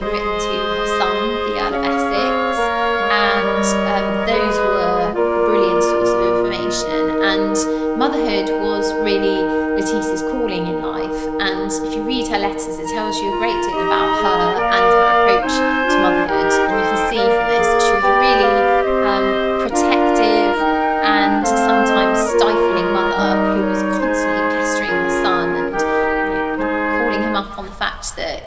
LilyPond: <<
  \new Staff \with { instrumentName = "flute" } { \time 4/4 \tempo 4 = 70 dis''2 f''2 | dis''2 d''4. dis''8~ | dis''4 g''2.~ | g''2. ais''4~ |
ais''4 f''4 gis''4 g''4 | f''4 g''8 f''8 dis''4 f''4 | g''4 f''8 dis''8 cis''4 dis''8 cis''8 | c''4 ais'2 c''4 | }
  \new Staff \with { instrumentName = "oboe" } { \time 4/4 c''2 cis''2~ | cis''4 b'4 ais'2~ | ais'1~ | ais'1 |
dis''4 d''4 c''4 ais'8 c''8 | d''2 c''4 ais'4~ | ais'4 c''4 ais'2 | gis'2 g'4 gis'4 | }
  \new Staff \with { instrumentName = "clarinet" } { \time 4/4 gis'2. ais'4~ | ais'4 gis'4 f'2 | dis'1~ | dis'2.~ dis'8 f'8 |
g'8 gis'8 ais'4 dis'8 f'8 g'8 a'8 | ais'8 gis'8 g'2 f'4 | dis'8 d'8 c'4 f'4 dis'4~ | dis'4 f'4 dis'2 | }
  \new Staff \with { instrumentName = "bassoon" } { \time 4/4 gis2 cis'8 c'8 ais8 gis8 | g4 gis4 ais4 ais,4 | dis1~ | dis1 |
dis'4 ais4 c'8 d'8 dis'4 | ais4 b4 c'4 d'4 | dis'4 a4 ais8 gis8 g4 | gis4 cis4 dis4 gis4 | }
>>